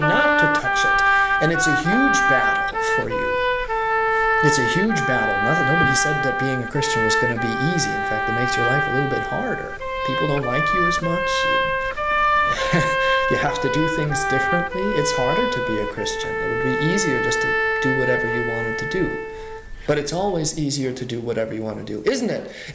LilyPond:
\new Staff \with { instrumentName = "oboe" } { \time 4/4 \tempo 4 = 98 d'4 g'4. fis'8 g'4~ | g'8 a'8 b'4 a'2 | g'2. a'4 | g'1 |
c''4 d''4 c''4. d''8~ | d''8 c''4. b'4 g'4 | b'2 a'2~ | a'1 | }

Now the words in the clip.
not to touch it. And it's a huge battle for you. It's a huge battle. Not that nobody said that being a Christian was going to be easy. In fact, it makes your life a little bit harder. People don't like you as much. You, you have to do things differently. It's harder to be a Christian. It would be easier just to do whatever you wanted to do. But it's always easier to do whatever you want to do, isn't it?